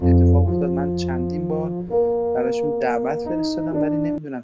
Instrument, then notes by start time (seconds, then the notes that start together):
tuba
0.00 F2
0.46 F3
1.89 A#3
3.25 D#4
3.74 D4